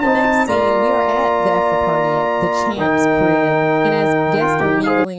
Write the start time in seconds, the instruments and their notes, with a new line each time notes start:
0.00 tuba C4, trombone D#4, horn C5, trumpet A5
0.47 tuba A#3, trombone F4, horn D5, trumpet A#5
2.76 tuba D#3, trombone D#4, horn A#4, trumpet G5
4.40 trombone F4
4.60 tuba D#4, trombone G4
4.83 trombone G#4, horn C5, trumpet F5